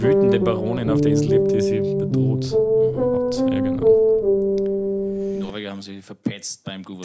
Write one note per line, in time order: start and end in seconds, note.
0.02 0.40 G3
0.40 0.82 F#3
0.86 1.26 D3
1.26 2.10 G3
2.10 2.51 C3
2.51 2.93 A3
2.96 3.36 B3
3.36 3.78 C4
3.81 4.21 A3
4.21 5.48 G3